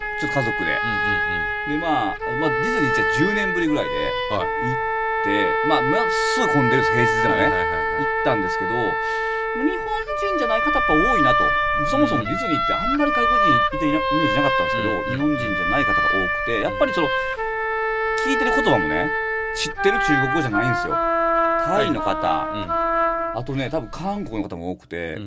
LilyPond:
\new Staff \with { instrumentName = "oboe" } { \time 4/4 \tempo 4 = 82 gis'2. a'4~ | a'4 b'4 a'2~ | a'1~ | a'4.~ a'16 d''2~ d''16~ |
d''8. e''4 d''4 c''4~ c''16~ | c''8. d''2 c''4 a'16~ | a'2. g'4 | f'8 e'4. dis'4 e'4 | }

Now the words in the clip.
ちょっと家族で。うんうんう んで、まあ、まあ、ディズニー行って10年ぶりぐらいで、はい行っ て、まあ、まあ、すぐ混んでるんです、平日でもね。はいはいはいはい行ったんですけど、まあ日本人じゃない方やっぱ多いなと。そもそもディズニーってあんまり外国人いてイメージなかったんですけど、うん日本人じゃない方が多くて、やっぱりその、聞いてる言葉もね、知ってる中国語じゃないんですよ。タイの方、うん。あとね、多分韓国の方も多くて、うん。